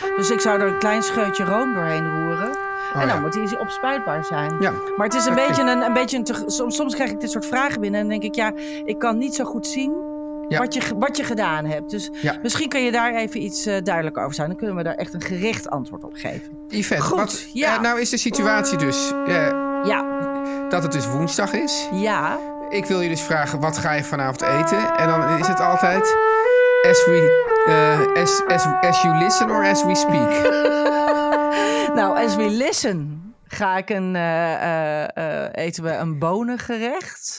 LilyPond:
\new Staff \with { instrumentName = "trombone" } { \time 4/4 \tempo 4 = 59 g'1~ | g'4 e'4 d'2~ | d'1~ | d'1~ |
d'2 cis'2~ | cis'4 d'2. | e'4 fis'8 a'8 b'4 a'8 g'8 | fis'4 d'2. | }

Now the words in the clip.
Dus ik zou er een klein scheutje room doorheen roeren. en dan Oh, ja. moet hij opspuitbaar zijn. Ja, Maar het is een beetje een, een beetje een. te- soms, soms krijg ik dit soort vragen binnen en dan denk ik, ja, ik kan niet zo goed zien Ja. wat, je, wat je gedaan hebt. Dus Ja. misschien kun je daar even iets eh, duidelijker over zijn. Dan kunnen we daar echt een gericht antwoord op geven. Yvette, Goed, wat, ja. eh, nou is de situatie dus Ja, dat het dus woensdag is. ja. Ik wil je dus vragen, wat ga je vanavond eten? En dan is het altijd as we... eh, as, as, as you listen or as we speak. Nou, as we listen, ga ik een, eh, eh, eten we een bonengerecht.